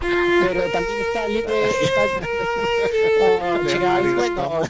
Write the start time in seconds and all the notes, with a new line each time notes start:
0.02 F4
0.49 A#4
1.47 C5
2.21 A#4
2.91 A4
3.41 F4